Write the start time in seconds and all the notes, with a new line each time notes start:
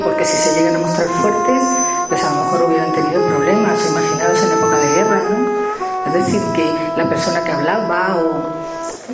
0.00 D#4
1.06 F4
2.09 F#4
3.14 G#4
4.20 A4
5.23 G#4
5.78 F#4
6.30 E4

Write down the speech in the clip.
Porque si se llegan a mostrar fuertes, pues a lo mejor hubieran tenido problemas, imaginados en época de guerra, ¿no? Es decir, que la persona que hablaba o...